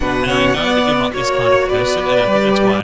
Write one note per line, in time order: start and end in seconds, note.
0.00 0.56 B2
0.00 0.26 D4
0.00 0.28 B4
0.00 1.11 F#5
0.28 0.56 C#4
0.28 0.55 C#5
0.55 1.12 B3
0.55 1.10 B3
0.55 1.11 D5
1.10 1.69 A#3
1.10 2.22 F#4
1.10 1.68 C#5
1.10 1.69 C#5
1.68 2.26 B3
1.68 2.80 B4
1.68 2.81 D5
2.26 2.81 G3
2.26 2.81 G4